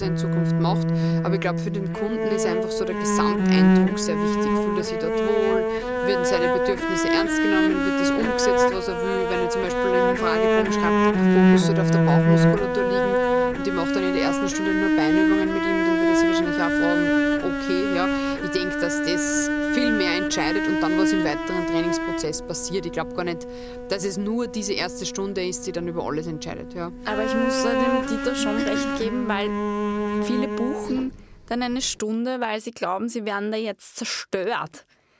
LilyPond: \new Staff \with { instrumentName = "cello" } { \time 4/4 \tempo 4 = 62 e2 a4 gis8 fis8 | gis4 a4 b4 e'8 dis'8 | cis'8 b8 ais4 b8 a8 gis8 fis8 | e4 b4 cis'4 dis'4 |
e'4 d'4 cis'4 d'4~ | d'4 dis'4 e'4 b4~ | b1 | c'4 cis'4 gis2 | }